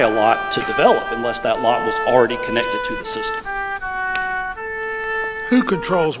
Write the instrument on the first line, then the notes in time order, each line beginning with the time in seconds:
oboe
0.00 G4
1.53 A4
2.28 B4
3.03 A4
3.43 G4
3.80 F#4
4.55 A4
5.71 A#4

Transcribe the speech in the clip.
a lot to develop unless that lot was already connected to the system. Who controls